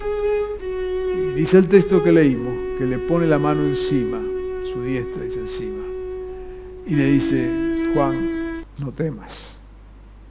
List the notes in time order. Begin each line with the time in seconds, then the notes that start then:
0.00 G#4
0.60 F#4
1.73 G#4
2.30 F#4
6.90 E4